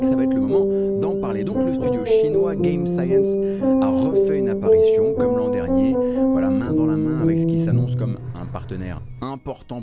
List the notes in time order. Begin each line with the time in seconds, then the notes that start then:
0.00 C4
0.48 G3
1.54 C4
1.80 B3
2.05 A3
2.31 G3
2.58 F3
3.08 G3
3.60 C4
4.11 G3
4.63 A3
5.16 B3
5.67 C4
5.92 B3
6.14 C4
6.66 D#3
7.19 E3
7.69 B2